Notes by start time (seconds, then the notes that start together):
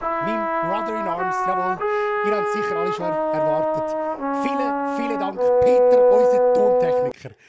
0.01 E4
1.17 F#4
1.79 G#4
2.99 D#4
4.17 C#4
5.34 B3